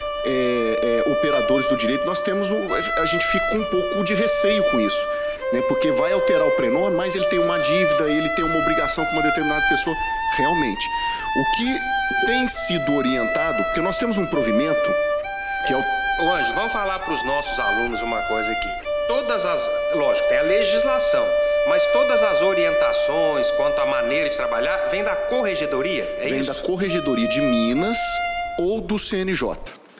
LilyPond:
\new Staff \with { instrumentName = "violin" } { \time 4/4 \tempo 4 = 67 d''2. e''4 | d''2 c''2 | d''4 e''4 f''8 g''8 a''4 | ais''8 a''8 g''4 e''2 |
d''4 g''2 a''8 g''8 | f''4 d''2.~ | d''1~ | d''2 dis''4 f''4 | }